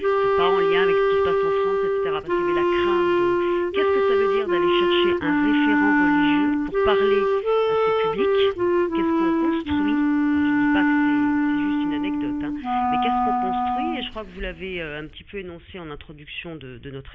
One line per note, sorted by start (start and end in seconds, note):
0.00 2.22 G4
2.26 3.72 F4
3.72 4.45 G4
4.45 5.19 F4
5.21 6.69 D4
6.71 7.42 G4
7.42 8.15 A4
8.15 8.52 G4
8.56 8.88 F4
8.88 9.62 E4
9.64 12.61 D4
12.61 14.09 B3